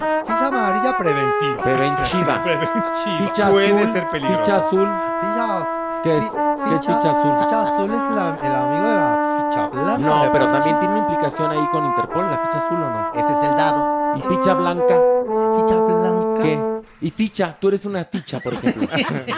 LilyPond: \new Staff \with { instrumentName = "trombone" } { \time 4/4 \tempo 4 = 114 dis'8 e'8 fis'4 gis'4 fis'4 | e'1 | dis'4 e'2. | d'8 cis'8 d'2 cis'4 |
d'2~ d'8 cis'8 d'4~ | d'4. e'8 f'4 e'4~ | e'4 d'2 c'4 | b4 a2. | }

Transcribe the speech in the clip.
ficha amarilla preventiva. Preventiva. preventiva. Ficha azul, Ficha azul. Ficha, ¿Qué es? ¿Qué es ficha azul? Ficha azul es la- el amigo de la ficha blanca. No, pero también tiene una implicación ahí con Interpol, la ficha azul o no. Ese es el dado. ¿Y ficha blanca? Ficha blanca. ¿Qué? Y ficha, tú eres una ficha, por ejemplo.